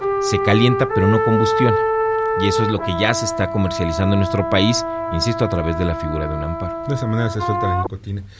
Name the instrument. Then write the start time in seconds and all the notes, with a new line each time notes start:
trombone
0.00 G4
0.89 A4
2.78 E4
7.38 F4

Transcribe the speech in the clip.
se calienta pero no combustiona. Y eso es lo que ya se está comercializando en nuestro país, insisto, a través de la figura de un amparo. De esa manera se suelta la nicotina.